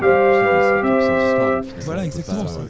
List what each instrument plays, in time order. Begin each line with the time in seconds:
0.00 tuba G3, trombone G4, horn C5, trumpet F5
0.43 horn B4
0.81 tuba C4, horn C5, trumpet E5